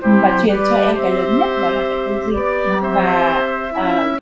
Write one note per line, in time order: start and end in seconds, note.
0.00 0.48 C3
0.00 0.45 E4
0.00 0.48 G4
0.00 0.47 C5
0.45 0.96 G3
0.45 3.71 G4
0.45 0.94 B4
0.45 0.96 D5
0.94 2.34 C4
0.94 2.34 C5
0.94 2.32 E5
2.32 2.79 B3
2.32 2.78 D5
2.32 2.82 D5
2.79 3.72 C4
2.79 3.73 C5
2.79 4.19 E5
3.71 4.19 C#4
3.71 4.17 E4
3.71 4.19 E5